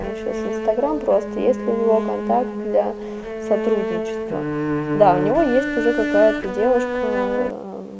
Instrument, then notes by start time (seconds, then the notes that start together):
cello
0.02 A3
1.09 G#3
3.23 A3
4.30 D3
5.35 D4
6.44 B3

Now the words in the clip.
сейчас Инстаграм просто, есть ли у него контакт для сотрудничества. Да, у него есть уже какая-то девушка, э,